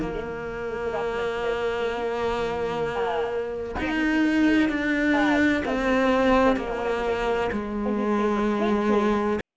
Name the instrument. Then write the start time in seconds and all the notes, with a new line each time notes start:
cello
0.00 A#3
3.79 D#4
4.69 D4
5.65 C4
6.56 A#3
7.52 G#3